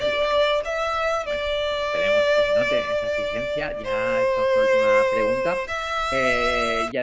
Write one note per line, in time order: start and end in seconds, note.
0.00 0.61 D5
0.64 1.26 E5
1.26 3.83 D5
3.83 5.67 C5
5.67 6.90 E5